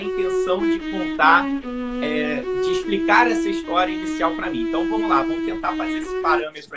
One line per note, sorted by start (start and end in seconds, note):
0.01 0.59 F#4
0.59 0.79 E4
0.79 1.19 D#4
1.20 1.60 C#4
1.63 2.42 B3
2.42 2.83 F#4
2.83 3.63 E4
3.63 4.42 D#4
4.42 5.63 E4
5.63 6.03 D#4
6.04 6.24 F#4
6.24 6.43 F4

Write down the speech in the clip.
intenção de contar é, de explicar essa história inicial para mim. Então vamos lá, vamos tentar fazer esse parâmetro